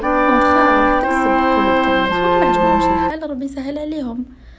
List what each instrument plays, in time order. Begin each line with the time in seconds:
0.00 bassoon B3, clarinet D4, oboe D5, flute G5
1.02 bassoon C4, clarinet E4, oboe C5
2.08 bassoon F3, clarinet F4, flute A5
2.59 clarinet E4